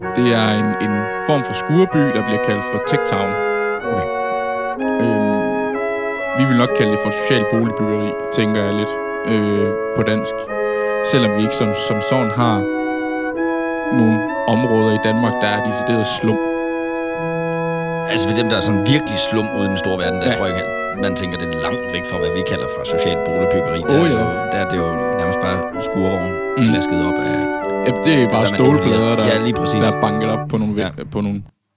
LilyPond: <<
  \new Staff \with { instrumentName = "trumpet" } { \time 4/4 \tempo 4 = 63 cis''2 dis''4 f''4 | fis''4 gis''4 e''4 dis''4 | cis''2. dis''4 | e''4 fis''4 gis''4 a''4~ |
a''8 gis''2.~ gis''8~ | gis''4 fis''8 e''8 dis''2 | e''4 fis''4 d''4 e''4 | fis''4 e''2 d''4 | }
  \new Staff \with { instrumentName = "horn" } { \time 4/4 ais'2 b'2 | cis''4 gis'4. cis''4 c''8 | gis'2 cis''4 c''4 | cis''4 b'2 cis''4 |
dis''4 b'2. | cis''2 b'2~ | b'4 cis''4 b'4 a'8 g'8 | fis'4 b'4 a'2 | }
  \new Staff \with { instrumentName = "trombone" } { \time 4/4 fis'2. gis'4 | fis'4 dis'4 e'8 cis'8 gis'4 | e'2. gis'4~ | gis'4 fis'4 e'2 |
fis'4 e'2.~ | e'4 fis'2. | b4 fis'2 e'4 | d'2 cis'4 fis'4 | }
  \new Staff \with { instrumentName = "tuba" } { \time 4/4 fis2 b4 ais8 gis8 | ais4 c'4 cis'4 gis4 | cis'2 a4 gis4 | cis'4 dis'4 e'8 dis'8 cis'4 |
b4 e'4 e4 e'8 dis'8 | cis'8 b8 ais4 b4~ b16 a8. | gis4 ais4 b4 cis'4 | d'4 g4 a4 d4 | }
>>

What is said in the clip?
det er en, en form for skurby, der bliver kaldt for Tech Town. Okay. Øhm, vi vil nok kalde det for et socialt boligbyggeri, tænker jeg lidt øh, på dansk. Selvom vi ikke sådan, som sådan har nogle områder i Danmark, der er decideret slum. Altså for dem, der er sådan virkelig slum ude i den store verden, der Ja. tror jeg, man tænker, det er langt væk fra, hvad vi kalder fra socialt boligbyggeri. Der, er, ja. det jo, der er det jo nærmest bare skurvogn mm. klasket op af... Ja, det er bare man stålplader, der, Ja, lige præcis. der er banket op på nogle, Ja. ja. på nogle